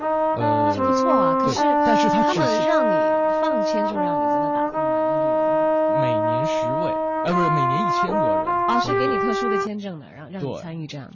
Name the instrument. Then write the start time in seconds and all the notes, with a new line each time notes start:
trombone
0.00 D#4
0.39 D4
0.76 C4
1.56 D4
2.37 D#4
3.94 D4
4.72 D#4
7.29 F4
8.10 D#4
8.46 F4
8.87 G4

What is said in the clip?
呃，这不错啊。可是，但是他他们让你放签证，让你在那打工嘛？你要旅游的话，每年十位，呃，不是每年一千个人。哦，是给你特殊的签证的，让让你参与这样。